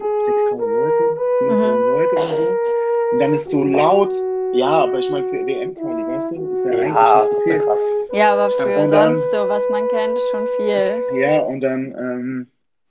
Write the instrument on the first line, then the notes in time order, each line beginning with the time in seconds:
horn
0.00 G#4
0.58 A#4
1.16 B4
2.28 A#4
3.46 F#4
5.76 E4
6.35 F#4
6.91 G#4
8.09 B4